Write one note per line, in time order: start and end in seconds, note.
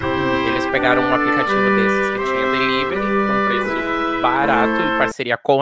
0.00 0.73 C4
0.00 0.73 E4
0.00 1.10 G4
0.00 0.71 C5
0.73 1.45 B3
0.73 1.46 D4
0.73 2.19 D5
1.10 1.46 A4
1.45 2.18 G3
1.45 3.47 G4
1.45 2.17 B4
2.17 2.91 C4
2.17 2.91 C5
2.17 2.92 E5
2.91 3.64 G3
2.91 4.41 B4
2.91 3.66 D5
3.47 3.65 F#4
3.66 4.39 G#3
3.66 5.12 E4
3.66 4.39 E5
4.39 5.12 A3
4.39 5.12 A4
4.39 5.12 C5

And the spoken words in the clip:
Hum. eles pegaram um aplicativo desses que tinha delivery por um preço barato e parceria com